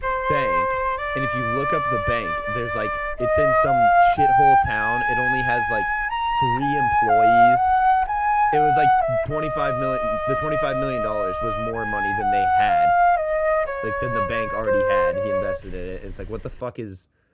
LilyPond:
\new Staff \with { instrumentName = "flute" } { \time 4/4 \tempo 4 = 123 c''2 d''2~ | d''2~ d''8 dis''4 f''8~ | f''8 g''4 gis''2~ gis''8~ | gis''8 ais''4 gis''4 f''4 fis''8~ |
fis''8 gis''4 fis''4 e''8 dis''4~ | dis''1 | gis''4 fis''4 f''4 dis''4 | cis''2 c''4 cis''4 | }